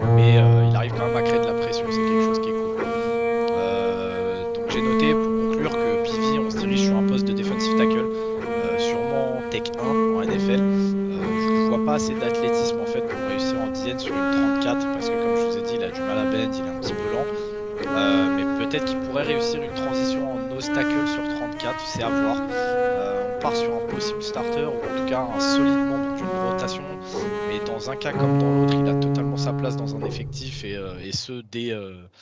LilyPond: \new Staff \with { instrumentName = "double bass" } { \time 4/4 \tempo 4 = 64 ais,4 ais4 a4 ais4~ | ais4 a4 ais8 a8 g4 | a4 ais4. a8 g4 | a4 ais4 c'4 cis'4 |
ais4 c'4 gis4 cis'4 | c'8 ais8 c'4 d'4 dis'8 cis'8 | b4 ais8 gis8 ais8 c'8 cis'4 | fis4 gis4 cis2 | }